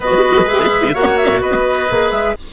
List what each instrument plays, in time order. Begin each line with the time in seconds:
0.00 bassoon B3, clarinet F#4, oboe B4, flute D#5
0.45 bassoon G#3, clarinet G#4, flute E5
0.93 bassoon A#3, clarinet F#4, oboe C#5, flute F#5
1.17 flute E5
1.41 bassoon B3, oboe B4, flute D#5
1.89 bassoon A#3, clarinet G#4
2.11 bassoon G#3, flute E5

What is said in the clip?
Tenho certeza que é.